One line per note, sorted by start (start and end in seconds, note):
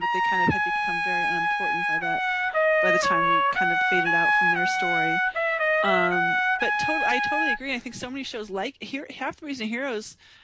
0.00 0.50 A#5
0.50 2.01 G#5
2.01 2.52 F#5
2.53 3.02 D#5
3.02 3.53 C#5
3.55 4.04 F#5
4.04 4.55 G#5
4.55 5.31 F#5
5.34 5.59 E5
5.59 5.84 D#5
5.84 6.09 E5
6.10 6.59 F#5
6.59 7.60 G#5